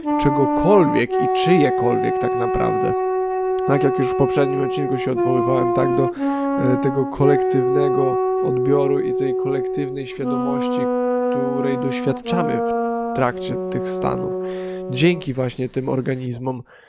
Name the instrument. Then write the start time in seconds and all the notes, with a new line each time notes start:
saxophone
0.00 D4
1.04 F#4
5.10 F4
6.12 C#4
7.13 F#4
10.17 B3
12.21 A#3
13.23 F#3